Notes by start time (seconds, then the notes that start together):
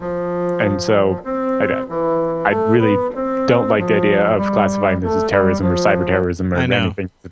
0.00 F3
1.23 C4
1.89 E3
2.49 A3
2.78 B3
3.14 C4
3.77 F3
4.36 G3
5.03 A3
5.30 G3
5.60 F3